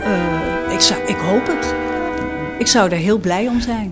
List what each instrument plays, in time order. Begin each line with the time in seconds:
0.00 bassoon B3, cello D#4, trumpet B4 G5
0.31 cello E4
0.63 trumpet F#5
0.94 cello D#4